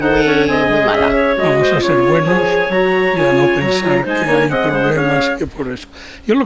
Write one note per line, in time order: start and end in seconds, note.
0.00 0.22 D#4
0.00 0.47 A4
0.00 0.24 C5
0.00 0.45 F#5
0.25 0.47 C#4
0.25 0.49 C#5
0.46 0.69 C4
0.46 1.36 G#4
0.46 1.13 D#5
0.46 0.90 G#5
0.69 0.91 G#3
0.92 1.37 C#4
0.92 1.36 E5
1.13 1.58 C#5
1.36 1.81 G#3
1.36 1.76 F#4
1.36 1.82 D#5
1.61 1.83 C5
1.76 2.24 C#3
1.76 2.21 F4
1.76 2.26 C#5
1.83 4.03 C#5
2.24 2.68 F3
2.24 2.71 G#4
2.24 2.71 G#5
2.69 3.13 F#3
2.69 3.15 F#4
2.69 3.16 A#5
3.15 3.60 C#3
3.15 3.60 F4
3.15 3.60 G#5
3.60 4.05 F#3
3.60 3.82 F#4
3.60 4.04 A#5
3.82 4.03 F4
4.03 4.26 G#3
4.03 4.48 D#4
4.03 4.25 C5
4.03 4.49 G#5
4.26 4.48 A#3
4.26 4.49 C#5
4.49 4.71 C4
4.49 5.39 G#4
4.49 4.72 D#5
4.49 4.94 F#5
4.71 4.94 G#3
4.71 4.94 C5
4.94 5.38 C#4
4.94 5.40 C#5
4.94 5.40 F5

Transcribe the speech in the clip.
muy, muy mala. Vamos a ser buenos y a no pensar que hay problemas y que por eso. Yo lo